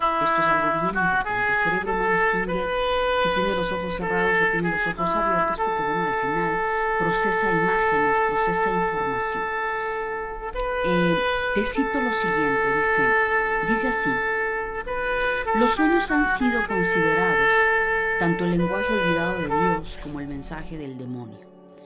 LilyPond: \new Staff \with { instrumentName = "oboe" } { \time 4/4 \tempo 4 = 97 e'4. fis'8 gis'4 a'4 | b'2~ b'8 a'4 gis'8 | e'4 a'2.~ | a'1~ |
a'4 b'2 a'4~ | a'1 | b'4 a'8 g'8 fis'8 gis'8 a'4~ | a'2 b'4. a'8 | }